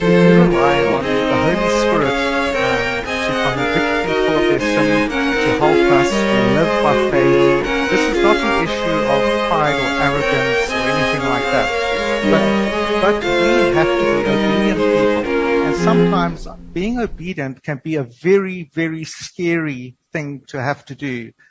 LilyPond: <<
  \new Staff \with { instrumentName = "violin" } { \time 4/4 \tempo 4 = 118 c''4 cis''4 dis''2 | f''4 g''4 gis''8 fis''8 f''4 | dis''4 gis''4 fis''4 f''4 | dis''2 cis''4 fis''4 |
f''4 dis''2 f''4 | g''4 gis''4 f''2 | dis''2 f''4 cis''4 | dis''4 c''4 ais'4 gis'4 | }
  \new Staff \with { instrumentName = "violin" } { \time 4/4 a'4 ais'4 gis'8 ais'8 c''4 | cis''2 dis''4 ais'4~ | ais'4 c''4 ais'4 gis'8 cis''8~ | cis''4 c''4 gis'4 ais'4 |
gis'8 ais'8 c''2 cis''4~ | cis''4 dis''4 cis''2~ | cis''2 c''4 ais'4~ | ais'4 gis'4 f'2 | }
  \new Staff \with { instrumentName = "viola" } { \time 4/4 f'2 dis'4 gis'4~ | gis'4 ais'4 gis'2 | fis'8 f'8 dis'4 cis'8 dis'8 f'4 | ais'4 gis'8 fis'8 f'4 cis'8 dis'8 |
f'8 g'8 gis'2. | ais'4 gis'2 ais'4~ | ais'4 gis'4 f'2 | dis'2 cis'4 c'4 | }
  \new Staff \with { instrumentName = "cello" } { \time 4/4 f4 ais4 c'4 gis4 | cis'4 c'8 ais8 c'4 d'4 | dis'4 gis4 ais8 c'8 cis'4 | g4 gis4 cis4 ais8 c'8 |
cis'4 gis2 cis'4 | c'8 ais8 c'4 cis'8 c'8 ais8 gis8 | g4 gis4 a4 ais8 gis8 | g4 gis4 ais4 f4 | }
>>